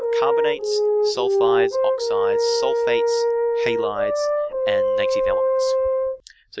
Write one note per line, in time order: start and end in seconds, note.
0.00 0.56 A#4
0.58 1.14 G#4
1.15 1.71 G4
1.71 1.98 C5
1.98 3.94 A#4
3.94 4.50 D5
4.51 6.19 C5